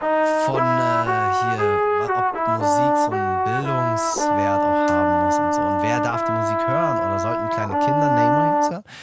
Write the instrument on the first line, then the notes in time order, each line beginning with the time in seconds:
trombone
0.01 D#4
0.56 E4
1.06 F#4
1.58 G#4
2.07 F#4
2.34 E4
2.59 D4
3.11 F#4
3.64 E4
4.18 D4
6.12 E4
7.71 D4